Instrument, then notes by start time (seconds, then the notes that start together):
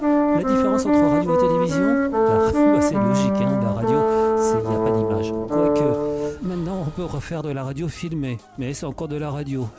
bassoon
0.00 D4
0.41 C4
0.84 D4
1.25 B3
1.67 C#4
2.11 A3
2.52 D4
2.92 G3
3.81 A3
4.62 A2
5.48 D3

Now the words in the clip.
La différence entre radio et télévision? bah, C'est logique, hein, la radio, il n'y a pas d'image. Quoique, maintenant on peut refaire de la radio filmée, mais c'est encore de la radio?